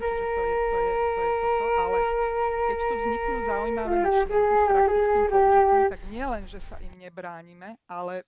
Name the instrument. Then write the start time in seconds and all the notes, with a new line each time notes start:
flute
0.00 A#4
3.85 F4
4.04 G4
4.29 G#4
4.68 G4
4.87 G#4
5.30 G4